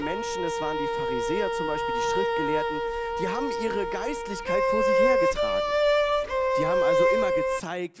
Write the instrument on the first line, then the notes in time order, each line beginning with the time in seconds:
violin
0.00 A#4
4.45 C5
5.35 D5
6.28 C5